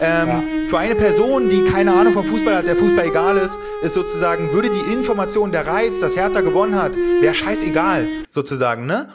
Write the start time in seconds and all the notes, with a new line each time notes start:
0.00 D#4
0.85 G#4
1.32 F#4
1.74 F4
2.17 D#4
2.61 F4
3.04 G4
3.47 G#4
5.65 F#4
6.94 F4
7.36 D#4